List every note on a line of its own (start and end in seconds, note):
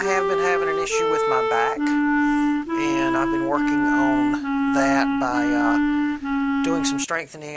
0.00 0.88 G4
0.89 1.76 A4
1.76 2.64 D4
2.66 3.52 E4
3.52 4.40 D4
4.40 5.28 C#4
5.30 6.18 D4
6.21 7.04 C#4